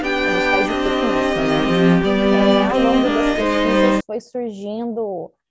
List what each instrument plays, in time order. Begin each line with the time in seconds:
0.00 cello B3, viola D4, violin G4 G5
0.67 cello C4, violin D#5
1.35 cello D#3, viola C4
1.67 cello F3
2.03 cello G3, viola B3, violin D5
2.70 viola C4, cello C4, violin D#5
3.01 cello A#3, viola D4
3.36 cello G#3, viola D#4, violin C5
3.66 cello G3